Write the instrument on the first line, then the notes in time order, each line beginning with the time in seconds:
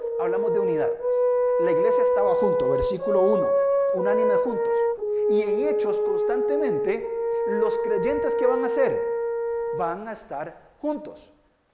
horn
0.00 A#4
0.99 B4
2.98 C#5
3.98 B4
4.45 A#4
4.98 G#4
7.00 A#4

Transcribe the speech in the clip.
hablamos de unidad. La iglesia estaba junto, versículo 1, unánime juntos. Y en hechos constantemente, los creyentes que van a hacer, van a estar juntos.